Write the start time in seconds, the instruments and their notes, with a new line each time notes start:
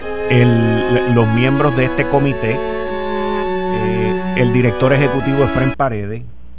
0.00 cello C4, viola G#4, violin D#5 G#5
0.54 viola F#4
1.15 cello C#4, viola E4, violin C#5
1.71 cello B3
2.28 cello A3, viola F#4, violin A5
2.89 cello G#3
3.46 cello F#3
4.60 cello B3, violin D5 G#5
5.18 cello C#4, viola E4, violin E5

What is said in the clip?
los miembros de este comité, eh, el director ejecutivo Efren Paredes,